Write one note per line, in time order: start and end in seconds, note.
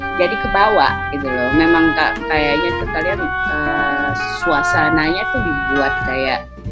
0.00 1.25 G4
1.25 2.19 G#4
2.19 2.82 A#4
2.85 3.17 G#4
3.17 4.40 F#4
4.40 5.03 F4
5.04 6.30 F#4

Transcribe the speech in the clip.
jadi kebawa gitu loh memang ka- kayaknya tuh kalian uh, suasananya tuh dibuat kayak